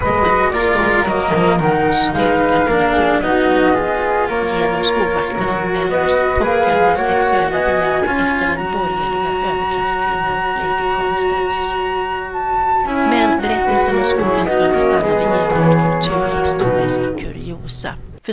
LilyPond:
<<
  \new Staff \with { instrumentName = "flute" } { \time 4/4 \tempo 4 = 112 dis''4 d''4 dis''4 fis''4 | f''2 dis''2 | cis''2. dis''4 | f''4 fis''4 gis''2 |
ais''1~ | ais''2. a''4 | gis''4 fis''4 cis''4 dis''4~ | dis''4 cis''2 b'4 | }
  \new Staff \with { instrumentName = "flute" } { \time 4/4 b'4 ais'2. | b'4 ais'8 gis'8 fis'4 gis'4 | ais'2. b'4~ | b'4 cis''4 dis''4 cis''4~ |
cis''1~ | cis''1~ | cis''4. b'8 ais'8 gis'8 fis'4 | gis'2 fis'2 | }
  \new Staff \with { instrumentName = "cello" } { \time 4/4 gis'8 fis'8 f'4 ais4 dis'4~ | dis'4 d'4 dis'4 f'4~ | f'2 fis'2 | gis'4 fis'2 f'4 |
fis'1~ | fis'1 | e'4 fis'4. e'8 dis'8 cis'8 | b2 ais4 dis'4 | }
  \new Staff \with { instrumentName = "double bass" } { \time 4/4 gis4 ais8 gis8 fis8 f8 dis4 | gis4 ais4 b2 | ais2 fis4 b4 | ais8 gis8 ais4 b4 cis'4 |
fis1~ | fis1 | cis'4 dis'8 gis8 ais8 fis8 b8 ais8 | gis8 fis8 e4 fis4 b,4 | }
>>